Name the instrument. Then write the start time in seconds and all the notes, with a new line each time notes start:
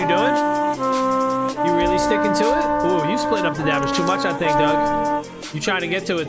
trombone
0.00 D4
0.77 C4
1.55 D4
3.61 C#4
4.43 D4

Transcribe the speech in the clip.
you're doing? You really sticking to it? Ooh, you splitting up the damage too much, I think, Doug. You trying to get to it